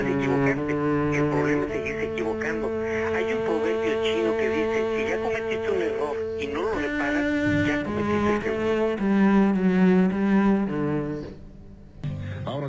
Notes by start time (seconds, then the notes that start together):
0.00 C#3
0.56 D3
1.68 A3
6.74 D4
7.85 G#3
8.41 A3
8.99 G3
9.54 F#3
10.11 G3
10.66 D3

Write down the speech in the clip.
es equivocarse. El problema es seguirse equivocando. Hay un proverbio chino que dice, si ya cometiste un error y no lo reparas, ya cometiste el segundo. Ahora